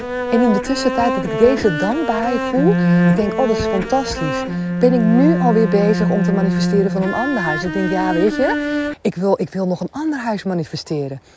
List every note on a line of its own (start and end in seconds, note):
0.00 0.64 B3
0.66 1.25 C4
1.25 1.57 A3
1.63 1.92 D4
1.92 2.23 A#3
2.23 2.55 C4
2.56 3.18 F3
3.18 3.82 A3
3.83 4.15 A#3
4.15 4.47 C4
4.47 7.02 F3
7.04 7.65 F4
7.65 8.28 D#4
8.29 8.93 D4